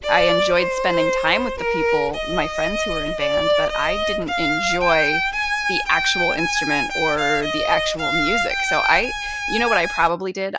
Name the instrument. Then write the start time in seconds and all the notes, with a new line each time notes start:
violin
0.03 D5
0.53 C5
1.57 A#4
2.13 D#5
3.19 D5
3.69 D#5
4.27 F5
4.80 G5
5.32 G#5
5.85 G5
6.37 G#5
6.90 G5
7.18 F5
7.41 D#5
7.98 F5
8.49 G5
9.03 G#5